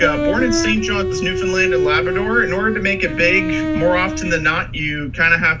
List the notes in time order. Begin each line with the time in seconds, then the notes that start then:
0.00 D4
0.37 E4
0.76 F#4
3.04 D#4